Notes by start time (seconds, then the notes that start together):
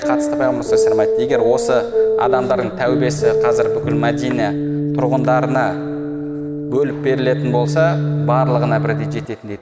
0.01 D4
0.66 A3
1.28 A#3
1.91 A3
2.22 G3
2.54 F#3
2.85 D3
3.19 A3
3.83 D3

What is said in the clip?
қатысты пайғамбар саллаллаху айтты. Егер осы адамдардың тәубесі қазір бүкіл мәдина тұрғындарына бөліп берілетін болса барлығына бірдей жететіндей